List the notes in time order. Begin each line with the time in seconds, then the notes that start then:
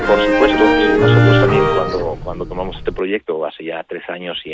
0.00 G#3 D#4 C5 F5
0.31 G5
0.40 G#5
0.48 A#3 A#4 G5
0.78 G#4
0.99 A#2 D4 F5
1.22 G4
1.48 D#3 A#3 D#5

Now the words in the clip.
Por supuesto, y nosotros también cuando, cuando tomamos este proyecto hace ya tres años y